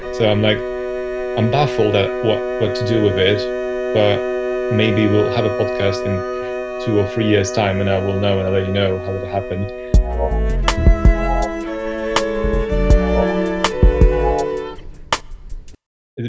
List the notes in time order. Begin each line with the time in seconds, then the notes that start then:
0.00 B3 F#4 B4 D#5
10.09 A3
10.59 G#3 E4 E5
11.65 A3 A4 C#5
12.16 G#3
12.67 F#3 D4 D5
13.20 E4
13.70 D3 F#4 B4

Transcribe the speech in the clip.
So I'm like, I'm baffled at what what to do with it, but maybe we'll have a podcast in two or three years' time, and I will know and I'll let you know how it happened. The